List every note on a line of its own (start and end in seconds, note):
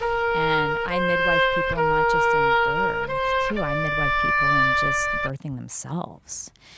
0.00 0.88 A#4
0.89 1.76 C5
1.76 3.08 A#4
3.08 3.52 C5
3.55 5.30 D5